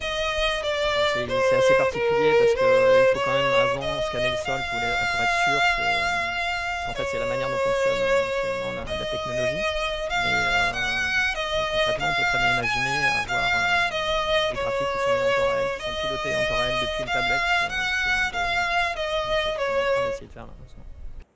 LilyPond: \new Staff \with { instrumentName = "violin" } { \time 4/4 \tempo 4 = 95 dis''4 d''4 c''4 ais'4 | c''4 cis''4 dis''4 f''4~ | f''2. cis''4~ | cis''2 dis''2 |
f''4 fis''4 dis''4 f''4 | gis''4 f''4 dis''4 cis''4~ | cis''4 dis''2 f''4 | fis''4 f''4 dis''4 cis''4 | }